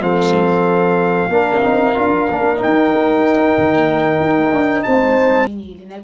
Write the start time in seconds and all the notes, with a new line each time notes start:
0.00 F3 C4 A4 F5
1.29 A#3 D4 A#4
1.62 C4 D#4
1.94 D4 F4
2.28 A#3 D4
2.55 D#4
2.62 G5
3.57 D#3
4.19 D#4
4.52 D4
4.83 C4 C5 A5